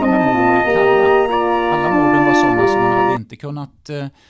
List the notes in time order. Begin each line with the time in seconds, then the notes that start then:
0.00 C4 D#4 D#5 A5
0.33 F4
0.64 A#3 G4 A#5
1.28 F4 D5
1.90 D4 A5
2.56 G3 A#5